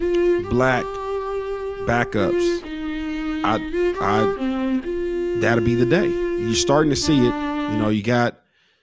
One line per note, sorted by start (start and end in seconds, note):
0.00 0.43 F4
0.43 2.17 G4
2.17 2.61 F4
2.64 3.72 D#4
3.72 3.94 F4
3.94 4.37 G4
4.37 4.80 C4
4.84 7.01 F4
7.01 7.89 D4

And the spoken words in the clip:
black backups, I I that'll be the day. You're starting to see it. You know, you got